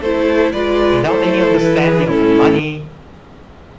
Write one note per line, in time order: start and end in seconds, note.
0.00 0.52 A3
0.00 0.54 E4
0.00 0.52 A4
0.00 0.52 C5
0.52 1.05 G#3
0.52 1.05 F4
0.52 1.04 B4
0.52 1.04 D5
1.06 1.58 A3
1.06 1.96 E4
1.06 1.84 A4
1.06 1.57 C5
1.57 2.11 E3
1.57 2.09 B4
1.84 2.06 G#4
1.97 2.07 D4
2.06 2.59 C#4
2.06 2.58 E4
2.06 2.59 A4
2.12 2.59 A2